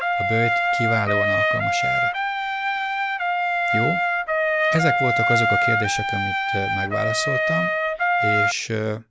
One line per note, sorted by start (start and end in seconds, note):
0.00 1.06 F5
1.06 1.59 D#5
1.60 2.13 F5
2.13 3.19 G5
3.19 4.25 F5
4.26 4.78 D#5
4.78 5.83 F5
5.83 6.89 G5
6.90 7.96 D#5
7.99 8.51 F5